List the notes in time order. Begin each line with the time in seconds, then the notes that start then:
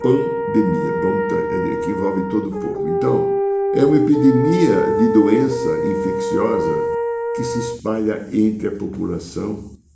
0.00 A#4
2.52 G#4
2.75 G4
4.12 A4
5.49 A#4